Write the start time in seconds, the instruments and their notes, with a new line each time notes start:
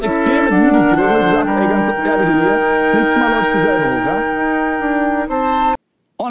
0.00 bassoon C#4, clarinet E4, oboe A4, flute E5
0.49 clarinet D4, bassoon D4, flute F#5
0.72 oboe A#4
0.96 bassoon D3, oboe C5
1.43 bassoon G3, oboe A#4, flute G5
1.95 bassoon D#3, clarinet D#4
4.34 bassoon D#4
4.79 bassoon D4
5.28 bassoon C4, oboe C5, flute A5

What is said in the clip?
extrem entmutigt gewesen und gesagt, ey, ganz ehrlich, Elia, das nächste Mal läufst du selber hoch, ja? Und